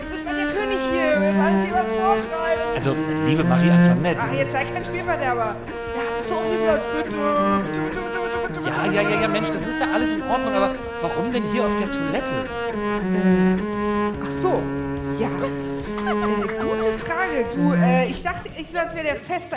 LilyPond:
\new Staff \with { instrumentName = "cello" } { \time 4/4 \tempo 4 = 106 dis'8 d'8 c'4 g4 a4 | ais4 dis4 f4 ais,4~ | ais,2 ais4 a4 | ais8 gis8 g8 dis8 ais4 dis4~ |
dis4 dis'4 c'4 ais4 | gis4 cis'8 c'8 ais8 gis8 fis4 | gis4 cis2. | gis4 a4 ais4 f4 | }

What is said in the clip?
Du bist bei der König hier. Wir sollen uns hier was vorschreiben. Also, liebe Marie Antoinette. Ach, jetzt sei kein Spielverderber. Wir haben so viel Platz. Bitte, bitte, bitte, bitte, bitte, bitte. Ja, ja, ja, ja, Mensch, das ist ja alles in Ordnung. Aber warum denn hier auf der Toilette? Äh, ach so. Ja. Äh, gute Frage. Du, äh, ich dachte, ich das wäre der Fester.